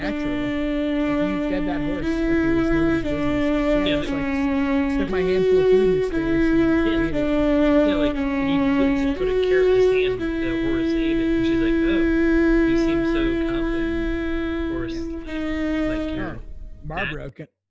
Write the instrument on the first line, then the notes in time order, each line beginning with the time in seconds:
viola
0.00 D4
2.02 E4
3.03 D4
4.05 C#4
5.08 F#4
6.11 E4
7.12 D4
8.14 C#4
9.16 F#4
10.18 E4
15.26 D#4